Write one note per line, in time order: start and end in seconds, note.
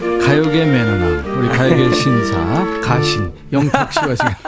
0.00 0.20 A#3
0.00 0.62 A#3
0.00 0.41 F4
0.00 0.19 D5
0.19 0.42 C4
0.19 0.39 D#5
0.42 0.63 D4
0.42 1.00 A#4
0.42 1.23 F5
0.62 0.82 C4
0.62 0.84 D#4
0.82 1.22 D4
0.82 1.23 F4
1.00 1.20 A4
1.22 1.42 G3
1.22 1.44 A#3
1.22 1.62 G4
1.22 1.65 D#5
1.43 1.62 A3
1.43 1.64 C4
1.62 1.82 A#3
1.62 2.04 D4
1.62 2.03 F4
1.62 2.46 D5
1.85 2.05 A3
2.04 2.46 G3
2.04 2.85 E4
2.04 2.45 A#4
2.45 2.84 A3
2.45 3.27 A4
2.45 2.87 C#5
2.84 3.25 D3
2.84 3.30 F4
2.84 3.29 D5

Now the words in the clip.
가요계 매너남, 우리 가요계 신사, 가신, 영탁 씨와 지금